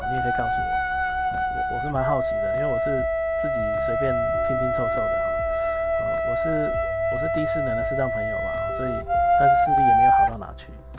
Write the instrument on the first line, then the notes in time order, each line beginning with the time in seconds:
flute
0.00 F#5
1.94 E5
9.06 F5
9.65 G5